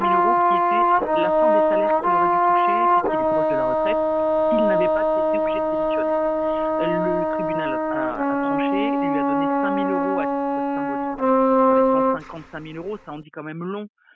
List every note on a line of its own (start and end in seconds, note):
0.00 1.02 F4
1.02 2.02 D#4
2.02 3.04 F4
3.06 8.14 D#4
8.14 11.18 C#4
11.18 12.19 C4